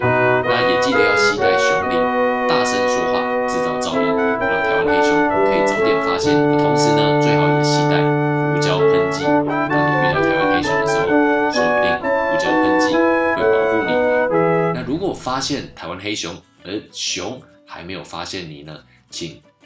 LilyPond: <<
  \new Staff \with { instrumentName = "trumpet" } { \time 4/4 \tempo 4 = 130 b'4 dis''4 f''4 fis''4 | dis''1~ | dis''8 e''8 fis''8 g''4 fis''4 e''8~ | e''4. fis''2~ fis''8~ |
fis''2. e''4 | fis''8 g''8 a''4 g''4 a''8 g''8 | fis''4 gis''4 a''2 | gis''4 fis''2 e''4 | }
  \new Staff \with { instrumentName = "horn" } { \time 4/4 fis'4 b'2 cis''4 | b'1~ | b'8 a'4 ais'8 a'4. b'8~ | b'8 a'2.~ a'8~ |
a'1~ | a'4 d''8 c''8 b'4 a'4~ | a'4 d''4 cis''4 b'4~ | b'4 cis''4 b'2 | }
  \new Staff \with { instrumentName = "trombone" } { \time 4/4 dis'4 fis'4 gis'4 fis'4~ | fis'1~ | fis'8 e'2 d'4.~ | d'8 cis'4 d'2~ d'8~ |
d'2. cis'4 | d'8 e'8 fis'4 g'8 fis'8 e'4 | d'4 fis'4 e'4 fis'4 | e'2 dis'4 gis'4 | }
  \new Staff \with { instrumentName = "tuba" } { \time 4/4 b,4 b4 ais8 gis8 ais4 | b1~ | b8 c'4 cis'4 d'4 g8~ | g8 a4 d2~ d8~ |
d2. a4 | d'4 d4 e'8 d'8 cis'4 | d'4 b4 cis'4 dis'4 | e'4 a4 b4 e4 | }
>>